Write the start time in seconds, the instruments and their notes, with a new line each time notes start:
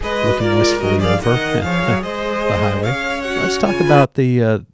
0.00 cello G#3, viola G#4, violin B4 D#5
0.21 viola F#4
0.38 cello A#3, viola F4, violin A#4 D5
0.61 cello G#3
0.79 cello F#3, viola F#4, violin D#5
0.97 cello F3, viola G#4, violin D5 F5
1.22 cello D#3, viola A#4, violin D#5 F#5
1.61 cello F3, viola G#4, violin C#5 F5
1.83 cello F#3
2.02 cello G#3, violin C5 D#5
2.82 cello C#4, violin C#5 F5
3.21 viola F#4, violin F#5
3.64 cello C#3, viola F4, violin G#5
3.85 violin B4